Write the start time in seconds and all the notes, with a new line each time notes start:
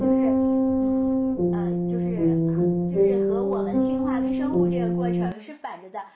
0.00 C4
1.37 F3
2.17 E3
2.56 F3
2.94 G3
3.72 C4
4.53 F3